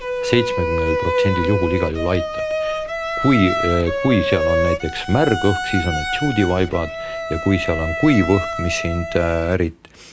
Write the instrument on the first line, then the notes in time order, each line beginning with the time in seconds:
violin
0.00 B4
1.94 D#5
2.87 E5
3.86 C#5
4.79 F#5
6.72 E5